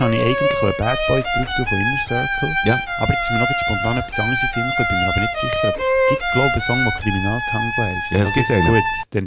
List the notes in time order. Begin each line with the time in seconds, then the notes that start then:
0.00 C#5
0.82 D#5
1.24 F5
1.46 F#5
1.66 G#5
2.08 G5
2.86 F5
4.12 G5
4.53 F5
5.34 D#5
5.78 C5
6.20 F5
6.58 F#5
7.01 G#5
8.23 A5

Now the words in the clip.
habe ich eigentlich Bad Boys drauf tun von Inner Circle. Ja. Aber jetzt ist mir noch spontan etwas anderes in Sinn gekommen. Ich bin mir aber nicht sicher, ob es gibt, glaube ich, einen Song, der Kriminaltango heisst. Ja, es gibt einen. Gut, dann